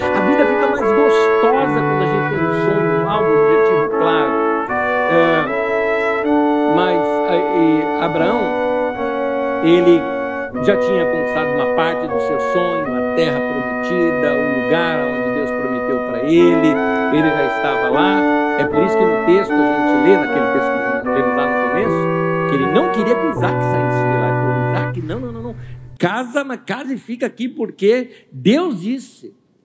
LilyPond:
<<
  \new Staff \with { instrumentName = "trumpet" } { \time 4/4 \tempo 4 = 77 b'4 cis''4 b'2 | cis''4 a'4 d''4 e''4 | fis''1~ | fis''4. dis''2 cis''8~ |
cis''8 dis''2.~ dis''8~ | dis''4 e''8 fis''8 g''4 fis''4 | e''4 fis''2 d''4 | cis''2 b'2 | }
  \new Staff \with { instrumentName = "horn" } { \time 4/4 fis'8 gis'8 a'2 gis'4 | a'4 e'4 b'4 a'4~ | a'2~ a'8 b'4 cis''8~ | cis''4. b'2 cis''8~ |
cis''8 b'2.~ b'8~ | b'4 a'4 ais'8 a'4.~ | a'4. b'8 cis''4 b'4~ | b'4 ais'4 fis'2 | }
  \new Staff \with { instrumentName = "trombone" } { \time 4/4 d'4 e'4 fis'4 e'4~ | e'4 cis'4 fis'4 e'4 | d'2.~ d'8 cis'8~ | cis'4. fis'2~ fis'8~ |
fis'1~ | fis'4 e'2 d'4 | a4 d'4 cis'4 fis'4 | g'4 fis'8 e'8 d'2 | }
  \new Staff \with { instrumentName = "tuba" } { \time 4/4 b4 a4 d4 e4 | a2 b4 cis'4 | d'2~ d'8 b4 ais8~ | ais4. b2 ais8~ |
ais8 b2.~ b8~ | b4 c'4 cis'4 d'4 | cis'4 d'4 ais4 b4 | e4 fis4 b,2 | }
>>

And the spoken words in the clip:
A vida fica mais gostosa quando a gente tem um sonho, um alvo, um objetivo claro. É, mas Abraão, ele já tinha conquistado uma parte do seu sonho, a terra prometida, o lugar onde Deus prometeu para ele, ele já estava lá. É por isso que no texto a gente lê, naquele texto que lemos lá no começo, que ele não queria que o Isaac saísse de lá. Ele falou: Isaac, não, não, não, não. Casa, mas casa e fica aqui, porque Deus disse